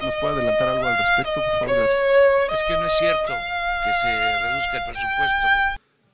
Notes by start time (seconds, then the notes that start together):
0.00 D#5
0.82 F5
1.24 D#5
1.67 C#5
2.48 D#5
3.27 F5
4.94 G5